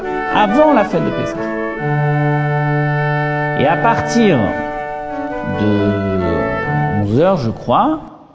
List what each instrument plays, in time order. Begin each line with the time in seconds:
0.00 double bass D4, horn F#4, oboe A4, flute F#5
0.27 double bass C#4, horn E4
0.45 double bass B3, horn D4, oboe D5
0.66 double bass A3, oboe C#5
0.90 double bass G#3, horn E4, oboe B4, flute E5
1.11 flute D5
1.36 double bass A3, oboe A4, flute C#5
1.76 double bass D3, horn D4, flute F#5
4.43 double bass D4
5.09 double bass C#4
5.30 double bass B3, oboe B4
5.52 double bass A3
5.75 double bass G3, flute E5
6.18 double bass A3, horn C#4, oboe A4
6.61 double bass D3, horn A3, flute F#5